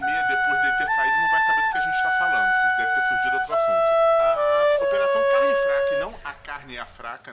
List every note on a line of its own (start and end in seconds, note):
0.00 0.87 F#5
0.87 1.72 A5
1.72 3.46 F#5
3.50 4.35 E5
4.35 4.78 D5
4.78 6.08 C#5